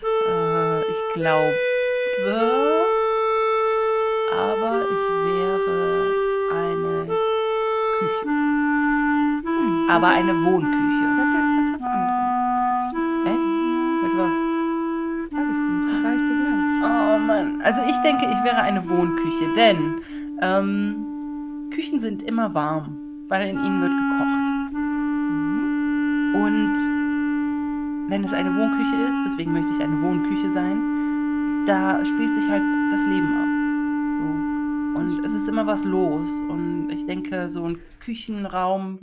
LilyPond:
\new Staff \with { instrumentName = "clarinet" } { \time 4/4 \tempo 4 = 51 a'4 b'4 a'2 | g'2 a'4 d'4 | e'4 d'4 b4 e'4~ | e'4 d'2 b4 |
e'4 d'2. | cis'4 d'2. | cis'4 d'2.~ | d'1 | }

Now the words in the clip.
Äh, ich glaube, aber ich wäre eine Küche, Hm, aber eine jetzt- Wohnküche. Ich hätte jetzt mit was anderem gerechnet. Echt? Ja, Mit was? das sage ich dir nicht. Das sage ich dir gleich. Oh Mann, also ich denke, ich wäre eine Wohnküche, denn ähm, Küchen sind immer warm, weil in ihnen wird gekocht. Mhm. Und wenn es eine Wohnküche ist, deswegen möchte ich eine Wohnküche sein, da spielt sich halt das Leben ab. So. Und es ist immer was los. Und ich denke, so ein Küchenraum,